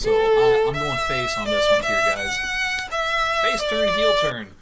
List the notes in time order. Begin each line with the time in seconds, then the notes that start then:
0.04 A4
0.73 E5
1.45 D5
1.82 E5
2.16 F#5
2.91 E5
3.59 D5